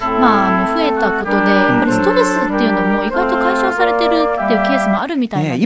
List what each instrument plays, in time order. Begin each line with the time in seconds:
0.00 bassoon A2, clarinet C4, oboe E4, flute A4
0.61 bassoon A3
0.95 oboe F#4
1.23 bassoon G3, clarinet D4, oboe G4, flute A#4
1.86 bassoon F#3, oboe A4, flute C5
2.47 bassoon G3, oboe G4, flute A#4
3.09 bassoon A3, clarinet C4, oboe F4, flute C5
3.75 bassoon A#3, clarinet A#3, flute D5
4.36 bassoon G3, oboe G4, flute E5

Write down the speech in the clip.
まあ、あの増えたことで、やっぱりストレスっていうのも意外と解消されてるっていうケースもあるみたいなんですね。